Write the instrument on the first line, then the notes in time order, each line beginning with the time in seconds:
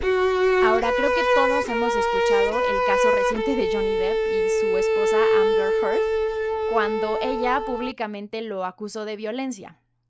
violin
0.02 F#4
0.81 B4
1.68 A#4
2.51 B4
3.36 A4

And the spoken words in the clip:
Ahora creo que todos hemos escuchado el caso reciente de Johnny Depp y su esposa Amber Heard, cuando ella públicamente lo acusó de violencia.